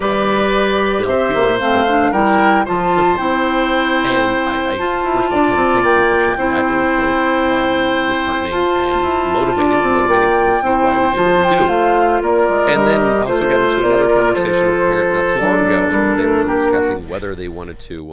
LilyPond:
<<
  \new Staff \with { instrumentName = "flute" } { \time 4/4 \tempo 4 = 113 d''2 e''4 f''4 | g''4 a''4 g''2~ | g''4 a''2 g''4~ | g''1 |
a''2. g''4~ | g''4 a''8 g''8 f''4 d''4 | dis''4 c''4 d''4 c''4~ | c''4 d''4 ais'2 | }
  \new Staff \with { instrumentName = "oboe" } { \time 4/4 b'2 c''2 | ais'4 c''2.~ | c''2 d''2 | c''1~ |
c''2 d''2 | c''2. ais'4~ | ais'4 c''4. ais'8 a'4~ | a'2. g'8 fis'8 | }
  \new Staff \with { instrumentName = "clarinet" } { \time 4/4 g'2. c'8 d'8 | e'4 f'4 e'2~ | e'4 f'2. | e'1 |
f'1 | e'4 f'2. | g'4 f'2.~ | f'4 d'2. | }
  \new Staff \with { instrumentName = "bassoon" } { \time 4/4 g2 c'8 ais8 a4 | g4 f4 c'2~ | c'4 f'8 e'8 d'8 c'8 ais4 | c'1 |
f'4 e'4 d'8 c'8 ais4 | c'4 f4 a4 ais8 gis8 | g4 a4 ais4 f4~ | f4 fis4 g8 a8 ais4 | }
>>